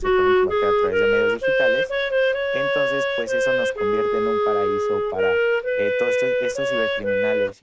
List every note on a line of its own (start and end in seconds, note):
0.02 0.47 F#4
0.47 0.90 G#4
0.90 1.37 A#4
1.41 1.87 C5
1.89 2.11 C#5
2.11 2.34 C5
2.34 3.27 C#5
3.27 3.74 C5
3.75 5.15 G#4
5.15 5.62 A#4
5.63 6.55 B4
6.55 7.02 C#5
7.03 7.50 B4